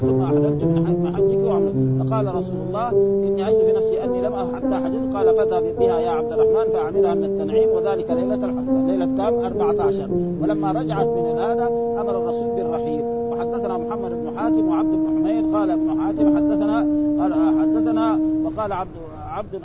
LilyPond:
\new Staff \with { instrumentName = "tuba" } { \time 4/4 \tempo 4 = 104 c8 d8 e8 f8 g4 c4 | fis4 g4 a4 b4 | c'4 a4 ais4 a4 | g4 a4 b4 c'4 |
ais8 gis8 g8 f8 dis4 ais4~ | ais1~ | ais4 dis'2. | d'2 dis'2 | }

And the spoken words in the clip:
ثم أحللت من حجك وعمرك فقال رسول الله إني أجد في نفسي أني لم حتى حجزت قال فاذهب بها يا عبد الرحمن فأعمرها من التنعيم وذلك ليلة الحسبة ليلة كام؟ 14 ولما رجعت من هذا أمر الرسول بالرحيل. وحدثنا محمد بن حاتم وعبد بن حميد. قال ابن حاتم حدثنا قال حدثنا وقال عبد عبد